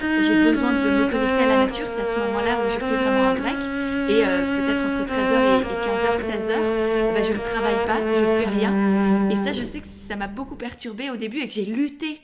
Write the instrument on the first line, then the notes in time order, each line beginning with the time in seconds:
cello
0.00 D#4
0.55 C#4
1.12 C4
1.69 A#3
2.80 C4
3.38 C#4
5.08 C4
5.62 A#3
6.21 A3
7.35 A#3
7.88 A3
8.43 G3